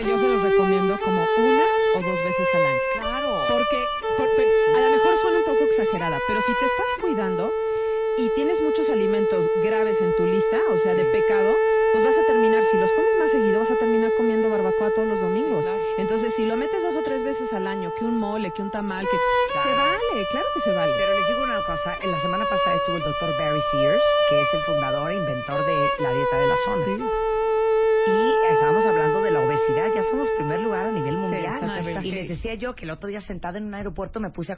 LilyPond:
\new Staff \with { instrumentName = "violin" } { \time 4/4 \tempo 4 = 60 g'4 a'4 c''4 d''4 | a'2 b'4 a'4~ | a'1~ | a'1~ |
a'2. b'8 cis''8 | d''2 cis''4 d''4~ | d''4. cis''8 b'4 a'4~ | a'1 | }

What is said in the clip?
que yo se los recomiendo como una o dos veces al año. Claro. Porque por- pero sí. a lo mejor suena un poco exagerada, pero si te estás cuidando y tienes muchos alimentos graves en tu lista, o sea, Sí. de pecado, pues vas a terminar, si los comes más seguido, vas a terminar comiendo barbacoa todos los domingos. Sí, claro. Entonces, si lo metes dos o tres veces al año, que un mole, que un tamal, que Claro. se vale, claro que se vale. Pero les digo una cosa, en la semana pasada estuvo el doctor Barry Sears, que es el fundador e inventor de la dieta de la zona. Sí. Y estábamos hablando de la obesidad, ya somos primer lugar a nivel mundial. y les decía yo que el otro día sentada en un aeropuerto me puse a